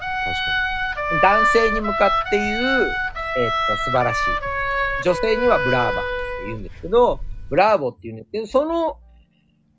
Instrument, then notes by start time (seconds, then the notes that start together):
oboe
0.00 F#5
0.96 D5
1.83 E5
2.24 F#5
3.15 E5
3.99 D5
4.40 C#5
5.06 B4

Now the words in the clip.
確かに。男性に向かって言う、えーっと、素晴らしい。女性には brava って言うんですけど、 bravo って言うんですけど、その、